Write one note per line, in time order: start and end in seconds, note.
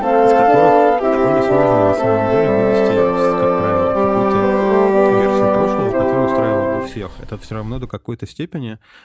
0.00 0.50 A3
0.00 0.46 C4
0.00 0.99 A4
0.00 0.99 F5
0.46 1.01 B3
0.46 0.95 D4
0.99 1.49 C4
0.99 1.48 E4
0.99 1.97 G4
0.99 2.95 E5
1.48 1.96 B3
1.48 1.96 D4
1.96 2.45 A3
1.96 4.39 C4
1.96 3.93 A4
2.45 2.94 G3
2.94 3.93 F3
2.94 4.41 D5
3.93 5.90 G3
3.93 6.88 G4
4.39 4.64 B3
4.39 4.90 C5
4.68 4.92 A3
4.92 5.88 B3
4.92 5.90 D5
5.88 6.89 C3
5.88 6.86 E4
5.88 6.90 C5